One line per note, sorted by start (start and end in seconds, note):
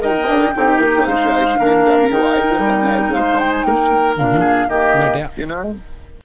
0.00 0.27 D#4
0.00 0.52 A#4
0.00 0.53 D#5
0.00 1.05 G5
0.27 0.53 D4
0.55 0.78 C4
0.55 1.56 D#4
0.55 1.08 G4
0.78 1.04 A#3
1.05 1.58 G#3
1.05 1.58 C5
1.05 2.09 F5
1.56 2.10 A#3
1.56 2.08 D4
1.56 3.13 A#4
2.10 2.58 D#3
2.10 4.17 D#4
2.10 3.13 G5
2.58 3.10 G3
3.13 3.64 G#3
3.13 3.66 C5
3.13 3.38 F5
3.38 3.51 G5
3.51 3.62 G#5
3.62 4.16 A#3
3.62 4.40 A#4
3.62 4.14 G5
4.17 4.67 A#2
4.17 4.69 D4
4.17 4.69 F5
4.40 4.65 G#4
4.67 5.19 D#3
4.67 5.21 A#3
4.67 5.21 G4
4.67 5.20 D#5